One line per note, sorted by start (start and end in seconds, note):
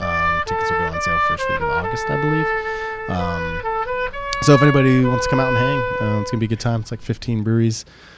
0.00 0.45 D5
0.46 0.91 A4
0.92 1.38 D5
1.38 1.60 C5
1.60 1.82 A#4
1.82 3.18 A4
3.18 3.63 B4
3.63 3.86 A4
3.86 4.09 B4
4.12 5.03 C#5
5.03 6.39 B4